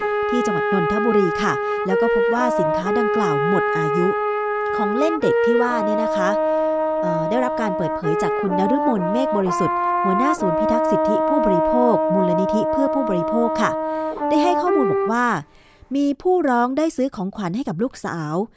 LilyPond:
\new Staff \with { instrumentName = "trombone" } { \time 4/4 \tempo 4 = 127 gis'1 | ais'4 dis'4 gis'2~ | gis'2. ais'4 | dis'1~ |
dis'4 gis'4 d'4 dis'4 | f'2 dis'2~ | dis'1~ | dis'2 d'4 g'4 | }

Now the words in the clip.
ที่จังหวัดนนทบุรีค่ะแล้วก็พบว่าสินค้าดังกล่าวหมดอายุของเล่นเด็กที่ว่าเนี่ยนะคะได้รับการเปิดเผยจากคุณนฤมลเมฆบริสุทธิ์ หัวหน้าศูนย์พิทักษ์สิทธิผู้บริโภค มูลนิธิเพื่อผู้บริโภคค่ะได้ให้ข้อมูลบอกว่ามีผู้ร้องได้ซื้อของขวัญให้กับลูกสาว